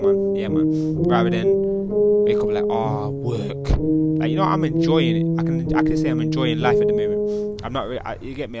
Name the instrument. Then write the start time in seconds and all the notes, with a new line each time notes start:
tuba
0.00 G3
0.47 D#3
0.98 F3
1.41 G3
1.89 G#3
2.83 C#3
3.78 D#3
4.70 E3
5.65 D#3
6.60 G#3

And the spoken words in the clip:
man. Yeah, man. Rather than wake up like, oh, work. Like, you know, I'm enjoying it. I can, I can say I'm enjoying life at the moment. I'm not, really, I, you get me?